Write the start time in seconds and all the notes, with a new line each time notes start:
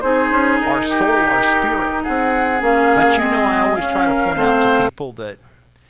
0.00 C4 D#4 G#4 C5
0.31 C#4
0.61 D#4 A#4
0.89 G4
2.03 C4 G#4 F#5
2.60 A#3 C#4 F5
3.17 G#3 C4 D#5
3.75 C#4 F5
4.06 A#4
4.34 A3 C4 C5